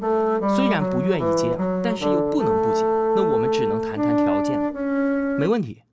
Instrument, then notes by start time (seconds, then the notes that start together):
bassoon
0.00 A3
0.40 G3
0.78 F#3
1.17 E3
1.57 F#3
2.00 D3
2.37 A3
3.94 D4
4.73 C#4